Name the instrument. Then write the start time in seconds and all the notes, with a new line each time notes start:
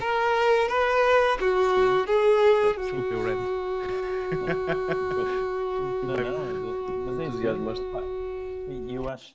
violin
0.00 A#4
0.68 B4
1.40 F#4
2.06 G#4
2.76 F#4